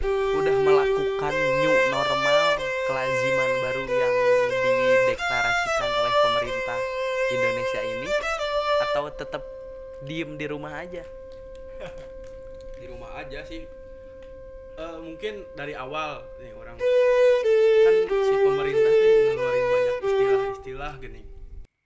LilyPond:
\new Staff \with { instrumentName = "violin" } { \time 4/4 \tempo 4 = 93 g'2 c''4 d''4 | c''2 b'4 c''4 | f''8. e''16 d''4 c''2~ | c''8 d''16 e''16 d''4 c''2~ |
c''1~ | c''1~ | c''2 b'4 a'4 | g'4 a'4 b'4 g'4 | }